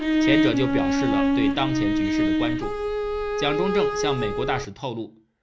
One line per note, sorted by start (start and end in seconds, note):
0.00 0.51 D#4
0.51 1.54 C#4
1.55 2.59 D#4
2.60 4.65 G#4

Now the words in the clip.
前者就表示了对当前局势的关注。蒋中正向美国大使透露，